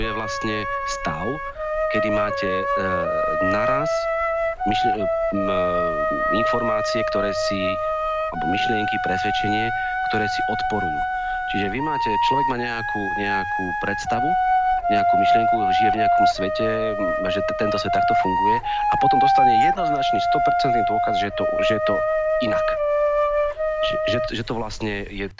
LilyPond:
\new Staff \with { instrumentName = "flute" } { \time 4/4 \tempo 4 = 79 cis''2 dis''4 cis''4 | dis''4 e''4 fis''8 e''8 dis''4~ | dis''2. fis''4~ | fis''2.~ fis''8 ais''8~ |
ais''8 gis''2 fis''4 f''8~ | f''8 fis''8 f''8 dis''2 f''8 | ais''8 gis''8 g''4 f''2 | dis''2 d''4 dis''4 | }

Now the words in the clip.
je vlastne stav, kedy máte uh, naraz myšli- informácie, ktoré si alebo myšlienky, presvedčenie, ktoré si odporujú. Čiže vy máte, človek má nejakú, nejakú predstavu, nejakú myšlienku, žije v nejakom svete, že t- tento svet takto funguje a potom dostane jednoznačný 100% dôkaz, že je to, že je to inak. Že, že, že to vlastne je